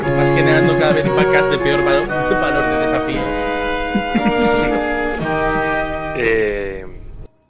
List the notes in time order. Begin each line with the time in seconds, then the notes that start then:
0.00 C#3 F4 G#4 C#5
1.03 F#3 F#4 A#4
1.57 F4 G#4
2.07 B3 D#4 F#4 D#5
2.61 A#3
3.14 G#3 B4 F5
4.15 A#3 D4 A#4
4.69 G#4
5.18 D#3 D#4 G4 D#5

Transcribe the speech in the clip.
vas generando cada vez vacas de peor valor, de valor de desafío. no. Eh,